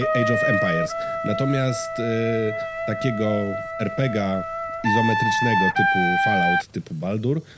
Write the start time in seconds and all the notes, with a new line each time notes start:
0.00 D#5
0.87 E5
4.84 A5
5.75 G5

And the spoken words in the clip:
Age of Empires. Natomiast takiego RPGa izometrycznego typu Fallout, typu Baldur